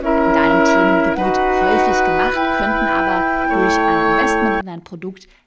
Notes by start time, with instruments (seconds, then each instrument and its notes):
0.00 bassoon C#4, clarinet E4, oboe A#4, flute E5
1.14 bassoon D#4, clarinet F#4, oboe B4, flute F#5
2.31 bassoon E4, clarinet E4, flute G5
3.49 bassoon A3, oboe C#5